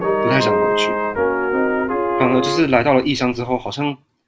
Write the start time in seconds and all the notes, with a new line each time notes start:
0.00 G3 D#4 A#4 C#5
0.39 G#3 G#4 C5
1.15 A#3 C#4 F#4 A#4
1.52 C4 D#4
1.88 C#4 F4 G#4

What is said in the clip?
不太想回去，反而就是来到了异乡之后，好像